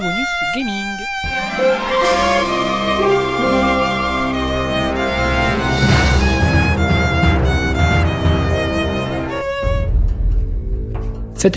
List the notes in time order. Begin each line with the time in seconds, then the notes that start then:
0.00 F5
0.59 G5
1.87 C5
2.15 C#5
2.46 D#5
3.10 F5
4.33 D#5
4.95 F5
5.58 F#5
6.19 G#5
6.77 F5
7.44 F#5
7.74 F5
8.04 D#5
9.29 C#5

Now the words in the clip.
bonus gaming. Cette